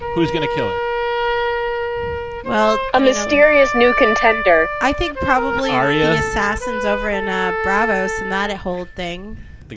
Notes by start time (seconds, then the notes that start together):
0.00 A#4
2.44 C5
2.92 D5
5.15 C5
5.36 A#4
5.63 A4
6.60 B4
7.11 A4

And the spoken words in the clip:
Who's going to kill her? Well, A you know, mysterious new contender. I think probably Arya? the assassins over in uh, Braavos and that whole thing. The